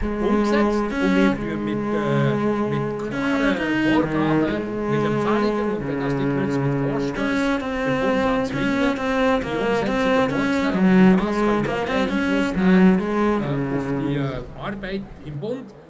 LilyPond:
\new Staff \with { instrumentName = "cello" } { \time 4/4 \tempo 4 = 134 gis2 cis'4 gis4~ | gis2. cis'4 | dis'4 dis4 gis2~ | gis4 cis2. |
cis'4 c'2 cis'4 | c'4 ais4 c'4 cis'4 | fis4 gis4 ais8 c'8 cis'4 | fis4 gis4 cis2 | }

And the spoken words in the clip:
umgesetzt und wir tun mit, äh, mit klaren Vorgaben, mhm. mit Empfehlungen und wenn das nicht nützt, mit Vorstößen, den Bundesrat zwingen, die Umsetzungen vorzunehmen und durch das können wir auch mehr Einfluss nehmen äh, auf die äh, Arbeit im Bund.